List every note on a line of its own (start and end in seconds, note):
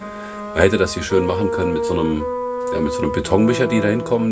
0.00 1.07 G#3
1.08 2.15 A#3
2.17 3.22 B3
3.22 4.28 E3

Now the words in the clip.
Man hätte das hier schön machen können mit so einem, ja, mit so einem Betonmischer, die da hinkommen.